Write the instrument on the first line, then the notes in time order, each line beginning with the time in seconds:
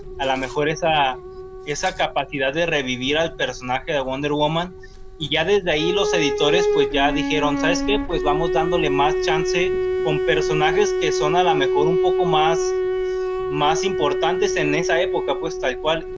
viola
0.00 F#4
5.77 G#4
6.91 C#4
8.09 F#4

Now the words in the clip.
a lo mejor esa, esa capacidad de revivir al personaje de Wonder Woman. Y ya desde ahí los editores pues ya dijeron, ¿sabes qué? Pues vamos dándole más chance con personajes que son a lo mejor un poco más más importantes en esa época, pues tal cual.